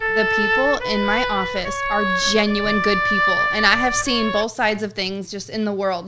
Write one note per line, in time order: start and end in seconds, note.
0.00 0.79 A4
0.79 1.60 B4
1.64 2.45 C#5
2.45 4.05 D5
4.05 4.44 C#5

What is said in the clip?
the people in my office are genuine good people. And i have seen both sides of things just in the world.